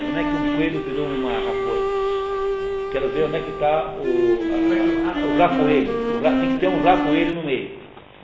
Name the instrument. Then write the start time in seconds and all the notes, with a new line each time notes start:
viola
0.00 D4
0.73 G4
4.03 F4
4.40 E4
5.14 D4
5.48 C4
5.86 A#3
6.22 C4
6.61 D4